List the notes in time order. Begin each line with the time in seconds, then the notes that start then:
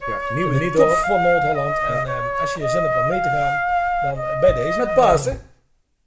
0.00 C#5
0.78 D#5
1.03 F5
1.54 D#5
2.06 C#5
2.60 D#5
3.10 F5
4.14 D#5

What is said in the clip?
Ja, nieuwe in de niet van Noord-Holland. En ehm, als je zin hebt om mee te gaan, dan eh, bij deze. Met Pasen.